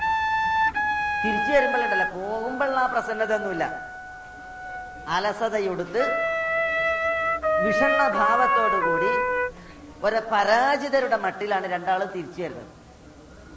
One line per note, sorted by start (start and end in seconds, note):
0.00 0.71 A5
0.73 2.12 G#5
2.12 5.98 F#5
5.98 7.39 E5
7.42 8.13 D#5
8.13 8.81 C#5
8.81 9.51 B4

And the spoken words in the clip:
തിരിച്ചു വരുമ്പോഴുണ്ടല്ലോ പോകുമ്പോഴുള്ള ആ പ്രസന്നത ഒന്നുമില്ല അലസതയൊടുത്ത് വിഷണ്ണ ഭാവത്തോടുകൂടി ഒരു പരാജിതരുടെ മട്ടിലാണ് രണ്ടാളും തിരിച്ചു വരുന്നത്.